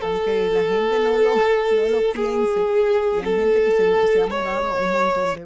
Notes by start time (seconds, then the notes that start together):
0.00 A4
2.15 G#4
3.24 A4
4.30 C#5